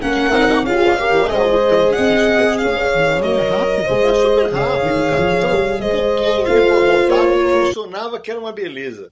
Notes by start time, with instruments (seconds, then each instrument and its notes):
0.00 tuba A#3, viola C#4, horn A#4, violin F#5
0.32 tuba C4, viola D#4
0.64 tuba C#4, viola F4, horn G#4, violin F5
0.98 viola G4, horn A#4
1.28 tuba G#3, viola G#4, horn C5, violin D#5
1.92 tuba C4, horn D#5, violin F#5
2.57 tuba C#4, horn C#5, violin F5
3.22 tuba F#3, viola A#4, violin D#5
3.84 tuba G#3, viola G#4, horn C5
4.52 tuba C#3, horn C#5, violin F5
4.81 tuba D#3
5.17 tuba F3
5.51 tuba G3
5.80 tuba G#3, horn C5, violin D#5
6.45 tuba A3, viola F4, violin F5
7.07 tuba A#3, violin C#5
7.40 horn A#4